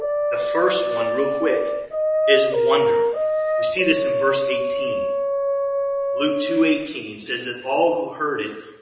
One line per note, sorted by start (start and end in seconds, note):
0.00 1.88 D5
1.90 2.52 D#5
2.52 3.13 A#4
3.13 3.75 D#5
3.77 6.89 C#5